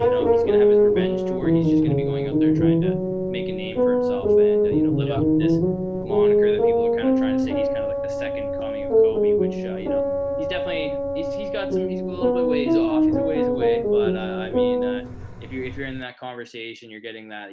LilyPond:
\new Staff \with { instrumentName = "tuba" } { \time 4/4 \tempo 4 = 128 b8 ais8 gis4 fis4 e8 dis8 | cis4 dis8 e8 fis2 | b4 gis4 dis8 cis8 dis8 e8 | fis4 gis4 ais4 c'4 |
cis'2. a8 gis8 | fis4 cis'2.~ | cis'4 fis4 b4 e'8 dis'8 | cis'8 b8 ais8 gis8 fis4 b4 | }